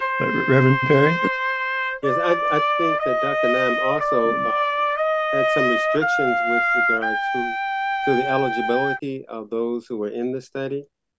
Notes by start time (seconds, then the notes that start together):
0.00 C5
2.02 D5
2.99 D#5
4.00 D5
4.96 D#5
6.00 F5
7.01 G5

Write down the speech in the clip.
But Reverend Perry. Yes, I, I think that Dr. Nam also um, had some restrictions with regards to to the eligibility of those who were in the study.